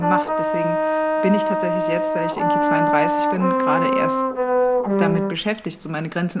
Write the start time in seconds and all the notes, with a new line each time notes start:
0.00 D4
0.27 D#4
2.38 D4
3.40 C4
4.34 B3
4.85 G3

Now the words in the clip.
macht. Deswegen bin ich tatsächlich jetzt, da ich irgendwie 32 bin, gerade erst damit beschäftigt, so meine Grenzen